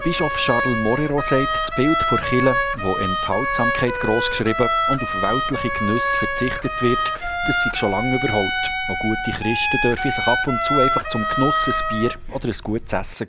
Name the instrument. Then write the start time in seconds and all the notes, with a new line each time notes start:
oboe
0.00 C#5
1.16 D#5
1.70 E5
2.21 C#5
2.77 D#5
3.31 C#5
3.86 B4
4.45 E5
4.97 D#5
5.52 C#5
6.62 D#5
7.20 F5
7.73 F#5
9.41 G#5
9.96 F#5
10.47 E5
11.04 D#5